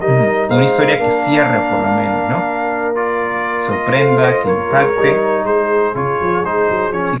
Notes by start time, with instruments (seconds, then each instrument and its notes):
0.00 tuba G3, trombone D#4, horn A#4, trumpet D#5
0.49 tuba G#3, horn C5, trumpet F5
0.96 tuba A#3, trombone D4, horn A#4
2.95 trombone F4, trumpet D5
3.70 trumpet D#5
3.94 tuba A3, horn C5, trumpet F5
4.21 trumpet D#5
4.44 tuba A#3, horn A#4, trumpet C#5
4.70 tuba G#3
4.98 tuba G3, trombone D#4
5.44 tuba G#3, horn G#4, trumpet C5
5.94 tuba C#3, trombone F4, trumpet C#5
6.20 tuba F3
6.42 tuba G#3, trombone D#4, trumpet C5
6.70 tuba F#3
6.91 tuba F3, trombone C#4, trumpet C#5